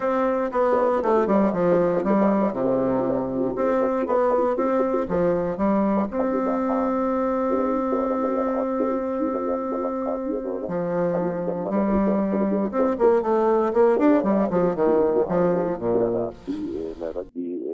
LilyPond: \new Staff \with { instrumentName = "bassoon" } { \time 4/4 \tempo 4 = 118 c'4 b4 a8 g8 f4 | g4 c2 c'4 | b4 c'4 f4 g4 | c'1~ |
c'1~ | c'4 f2 g4~ | g4 c'8 ais8 a4 ais8 d'8 | g8 f8 dis4 f4 ais,4 | }